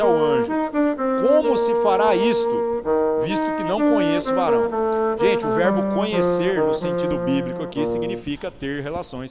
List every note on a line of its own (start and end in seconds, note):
0.00 0.47 A#3
0.47 0.70 D#4
0.72 0.96 D4
0.97 1.42 C4
1.42 2.83 A#3
2.84 3.27 D#3
3.27 3.74 D#4
3.77 4.24 D4
4.24 4.45 C4
4.45 4.69 A#3
4.70 5.17 A3
5.18 5.41 A#3
5.41 5.61 A3
5.61 6.08 G3
6.11 6.54 F3
6.54 6.78 D#3
6.80 7.73 F3
7.73 8.20 A#2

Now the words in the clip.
ao anjo: Como se fará isto, visto que não conheço o varão? Gente, o verbo conhecer no sentido bíblico aqui significa ter relações